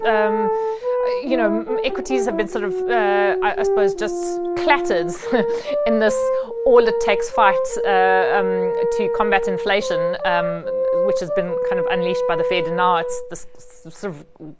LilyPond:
\new Staff \with { instrumentName = "horn" } { \time 4/4 \tempo 4 = 144 a'2 b'4 e'4 | a'8 g'16 fis'16 g'8 e'8 fis'2~ | fis'8 g'4 f'2~ f'8~ | f'8 ais'4 d''4 c''4 ais'8~ |
ais'4. c''4 ais'4.~ | ais'2.~ ais'8 c''8~ | c''8 d''4 c''4. d''8 b'8~ | b'1 | }